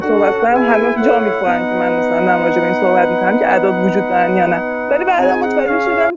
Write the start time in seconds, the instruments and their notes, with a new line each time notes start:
0.00 tuba D4, trombone F#4, horn A4, trumpet F#5
0.26 tuba C#4
0.48 tuba B3, trombone E4, horn G#4, trumpet G#5
0.96 tuba A3, horn C#5, trumpet F#5
1.45 tuba B3, trombone D#4, horn B4
5.17 tuba C4, horn G#4, trumpet G#5
5.43 trumpet F#5
5.66 trombone C#4, tuba C#4, trumpet F5